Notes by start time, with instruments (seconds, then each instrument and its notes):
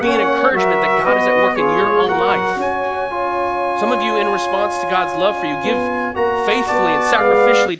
0.00 tuba A#3, trombone C#4, saxophone C#5, trumpet F#5
0.51 tuba F#3, trombone F#4, saxophone A#4, trumpet E5
1.02 tuba B3, saxophone B4, trumpet D#5
1.53 trombone F4, saxophone G#4, trumpet C#5
1.83 tuba G#3
2.07 tuba A#3, trombone F#4, saxophone A#4, trumpet F#5
2.32 tuba F#3
2.56 tuba C#4, saxophone C#5, trumpet G#5
3.10 trombone F4
5.63 tuba B3
6.14 tuba A#3, trombone F#4, trumpet A#5
6.66 tuba B3, saxophone D5, trumpet A5
7.17 tuba G#3, trombone B3, trumpet F5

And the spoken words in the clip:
be an encouragement that God is at work in your own life. Some of you, in response to God's love for you, give faithfully and sacrificially